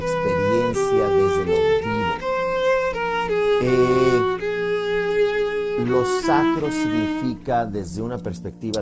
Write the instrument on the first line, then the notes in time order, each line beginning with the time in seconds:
violin
0.00 B4
0.73 G4
1.47 A4
1.82 A#4
2.20 C5
2.93 A#4
3.29 G#4
3.65 F#4
4.39 G#4
5.88 F#4
6.23 E4
6.63 D#4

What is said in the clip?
experiencia desde lo vivo. Eh, lo sacro significa, desde una perspectiva